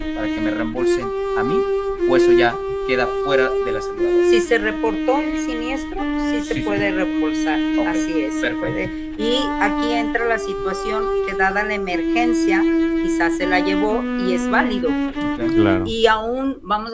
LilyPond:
\new Staff \with { instrumentName = "viola" } { \time 4/4 \tempo 4 = 121 dis'4. f'8 g'2 | f'4 g'2. | f'4 dis'2. | d'4 dis'2.~ |
dis'2~ dis'8 d'4.~ | d'8 g'2.~ g'8 | e'2. d'4 | b2 cis'8 d'8 e'4 | }